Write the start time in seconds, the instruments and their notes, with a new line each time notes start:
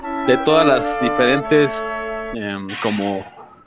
0.00 bassoon C#4, clarinet E4, oboe E5, flute A5
0.25 flute G5
0.46 bassoon D4, clarinet A4, oboe D5, flute F5
0.74 oboe C#5
0.83 oboe D5
0.97 bassoon D3
1.40 bassoon A3, oboe C#5, flute E5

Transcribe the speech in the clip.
de todas las diferentes, em, como,